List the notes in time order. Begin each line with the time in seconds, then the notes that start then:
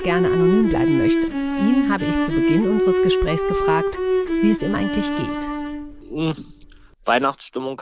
0.00 F#4
0.64 E4
1.30 C#4
1.99 D4
2.29 E4
2.61 F#4
3.26 G4
3.93 F#4
4.27 E4
4.58 D4